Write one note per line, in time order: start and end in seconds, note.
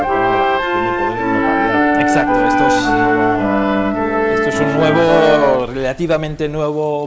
0.00 0.61 G4
0.00 1.11 C5
0.00 0.58 G5
0.07 0.61 E4
0.58 1.16 F4
0.58 1.17 F4
0.58 1.41 A5
1.16 1.71 C#4
1.16 1.70 E4
1.16 2.27 A4
1.42 1.70 G5
1.70 4.48 D4
1.70 2.26 D4
1.70 2.25 F#5
2.25 2.81 B3
2.25 2.83 B4
2.25 2.80 G5
2.82 3.38 A3
2.82 3.38 F#4
2.82 3.38 F#5
3.38 3.94 G3
3.38 3.94 B4
3.38 5.05 E5
3.94 4.49 A3
3.94 4.77 A4
4.49 5.04 A2
4.49 5.04 C#4
4.79 5.06 G4
5.04 5.59 D3
5.04 5.62 A3
5.04 5.62 F#4
5.04 5.61 D5